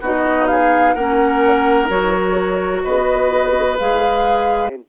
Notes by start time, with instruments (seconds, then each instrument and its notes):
0.00 bassoon B3, clarinet D#4, oboe F#4, flute D#5
0.47 oboe G#4, flute F5
0.93 bassoon A#3, clarinet C#4, oboe A#4, flute F#5
1.88 bassoon F#3, clarinet F#4, flute C#5
2.83 bassoon B3, oboe B4, flute D#5
3.77 bassoon G#3, clarinet G#4, flute F5